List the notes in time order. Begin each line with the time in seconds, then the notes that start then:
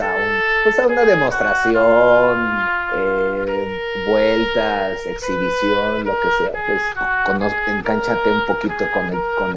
0.00 A4
0.88 G#4
1.30 F#4
1.73 F4
3.47 A#4
5.21 B4
6.05 A#4
6.53 G#4
6.95 F#4
7.40 G#4
7.84 A#4
8.68 G#4
9.11 A#4